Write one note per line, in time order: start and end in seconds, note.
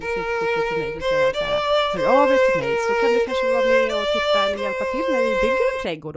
0.00 0.98 A#4
1.00 1.33 C5
1.33 1.97 D5
1.97 2.61 C5
2.61 3.26 A#4
3.28 3.89 C5
3.89 4.54 D5
4.57 5.85 C5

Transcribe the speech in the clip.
visitkortet till mig så säger han så här, hör av dig till mig så kan du kanske vara med och titta eller hjälpa till när vi bygger en trädgård